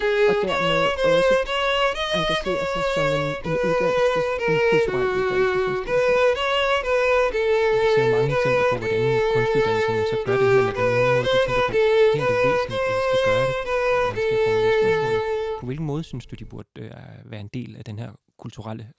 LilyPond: \new Staff \with { instrumentName = "violin" } { \time 4/4 \tempo 4 = 123 gis'4 cis''4 c''4 cis''4 | dis''4 cis''2 b'4~ | b'4 ais'4 fis'2 | b'4 cis''4 b'4 a'4~ |
a'4 b'4 a'2~ | a'4 g'4 b'4 c''8 b'8 | a'4 b'4 c''2 | b'4 a'2. | }